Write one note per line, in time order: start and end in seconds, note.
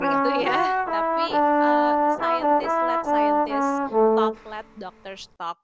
0.00 0.43 C#4
0.44 0.87 F#4
0.87 1.30 E4
1.31 2.18 D4
2.19 2.41 E4
2.41 2.62 D4
2.63 3.05 E4
3.05 3.48 D4
3.48 3.90 C#4
3.90 4.34 A3